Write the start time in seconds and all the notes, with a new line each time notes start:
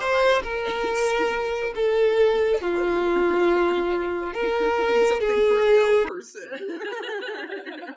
0.00 C5
0.43 A#4
1.75 A4
2.61 F4
4.33 A#4
5.20 G#4